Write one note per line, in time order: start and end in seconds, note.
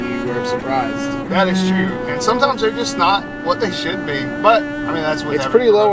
0.00 0.27 C#4
0.27 0.60 B3
0.60 1.25 C#4
1.28 1.89 F#3
1.89 2.53 B3
2.53 3.18 C#4
3.18 5.75 D4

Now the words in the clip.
you are surprised. that is true. And sometimes they're just not what they should be. But I mean, that's what It's pretty low